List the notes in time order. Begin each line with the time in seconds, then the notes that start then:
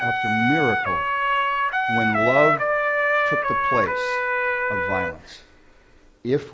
0.00 F#5
0.85 C#5
1.72 F#5
2.14 E5
2.59 D5
3.42 C#5
3.86 B4